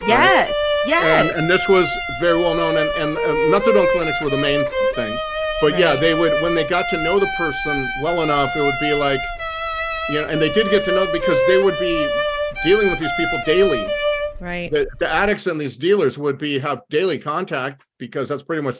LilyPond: \new Staff \with { instrumentName = "violin" } { \time 4/4 \tempo 4 = 134 ais'8 c''8 d''4 e''4 f''4~ | f''4 d''2 ais'4 | c''4 f''8 dis''8 d''8 c''8 dis''4~ | dis''4 d''2 f''4 |
g''2 f''2~ | f''4 e''2 d''4~ | d''4 c''4 d''2 | g''4 f''4 dis''4 d''4 | }